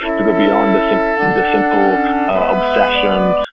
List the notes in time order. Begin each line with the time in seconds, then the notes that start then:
0.00 C#4 E4 A4 E5
1.16 D4 F#5
1.74 C#4
2.32 G#3 B3 B4 E5
2.93 D5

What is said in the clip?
to go beyond the, sim- the simple uh, obsession